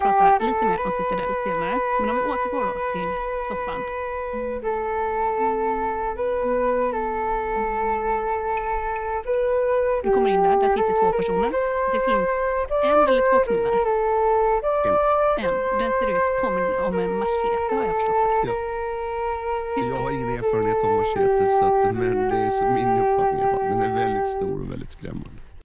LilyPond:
\new Staff \with { instrumentName = "flute" } { \time 4/4 \tempo 4 = 78 g'8 a'8 b'2.~ | b'2 a'2 | b'4 a'2. | b'4 g'4 a'8 ais'8 c''4~ |
c''8 d''8 c''8 ais'8 a'4 d''4 | c''2 ais'4 a'4 | ais'2~ ais'8 a'4 g'8~ | g'8 fis'8 g'2. | }